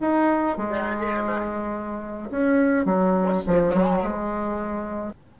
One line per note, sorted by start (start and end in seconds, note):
0.00 0.57 D#4
0.57 2.30 G#3
2.30 2.85 C#4
2.85 3.42 F#3
3.46 3.74 F3
3.74 4.02 F#3
4.02 5.13 G#3